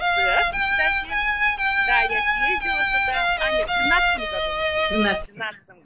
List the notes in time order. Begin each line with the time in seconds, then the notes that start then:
0.00 F5
0.52 G5
1.09 G#5
1.57 G5
2.09 G#5
2.60 G5
3.13 F5
3.38 D#5
3.67 F5
4.17 D#5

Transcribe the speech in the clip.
СЭХ, кстати. Да, я съездила туда. А, нет, в 17 году мы съездили. В 17,